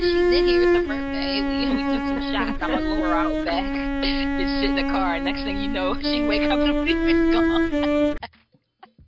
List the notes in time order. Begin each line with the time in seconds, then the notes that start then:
0.00 F4
0.85 C#4
2.61 D#4
3.48 C#4
6.02 D4
6.86 E4
7.71 D4